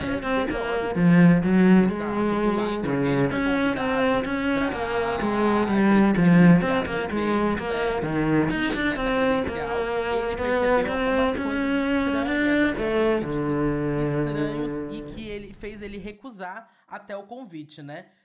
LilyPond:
\new Staff \with { instrumentName = "cello" } { \time 4/4 \tempo 4 = 127 cis'8 c'8 ais4 f4 fis4 | gis2 cis4 cis'4 | c'4 cis'4 ais4 gis4 | g4 f4 c'8 ais8 gis4 |
ais4 dis4 dis'8 d'8 c'4 | ais2 b4 c'4 | cis'2 d'4 a4 | d1 | }